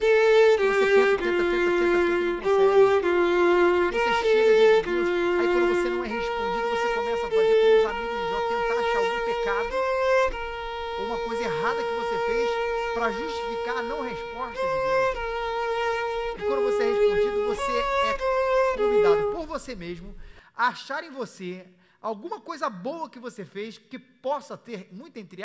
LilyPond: \new Staff \with { instrumentName = "violin" } { \time 4/4 \tempo 4 = 99 a'4 g'4 f'2 | g'4 f'4. ais'8 a'4 | f'2 ais'2 | a'4 ais'2. |
c''4 ais'2.~ | ais'1 | c''4 ais'2 gis'4~ | gis'4 cis''4 c''4 gis'4 | }